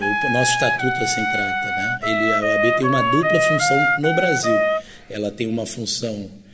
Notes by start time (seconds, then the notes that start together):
0.00 G#5
0.78 F#5
2.01 E5
2.41 D#5
2.82 C#5
3.22 D#5
3.59 F5
4.02 F#5
4.43 D#5